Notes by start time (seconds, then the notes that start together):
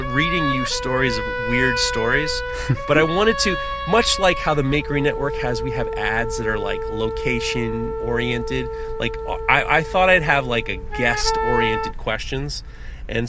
0.00 C#5
0.70 B4
2.75 C#5
4.78 A4
10.90 G#4
11.23 A4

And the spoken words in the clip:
reading you stories of weird stories. but I wanted to, much like how the Makery Network has, we have ads that are like location oriented. Like, I, I thought I'd have like a guest oriented questions. And